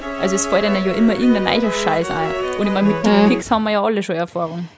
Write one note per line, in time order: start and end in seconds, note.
0.00 0.60 C#4
0.00 0.80 G#4
0.00 1.22 C#5
0.00 1.20 E5
0.62 0.81 B3
0.80 1.21 A#3
0.80 1.60 F#4
1.20 1.42 B3
1.20 2.01 B4
1.20 1.60 D#5
1.42 1.62 A#3
1.61 2.00 G#3
1.61 2.01 G#4
1.61 2.01 E5
2.00 2.40 A#3
2.00 2.63 F#4
2.00 2.61 C#5
2.00 2.21 F#5
2.23 2.42 E5
2.41 2.61 B3
2.41 2.82 D#5
2.62 2.82 G#3
2.62 3.03 G#4
2.62 3.03 B4
2.82 3.02 E3
2.82 3.42 C#5
3.03 3.42 F#3
3.03 3.23 F#4
3.03 3.22 A#4
3.22 3.42 E4
3.22 3.42 G#4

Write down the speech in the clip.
Also es fällt ihnen ja immer irgendein neuer Scheiß ein. Und ich meine, mit Dickpics haben wir ja alle schon Erfahrung.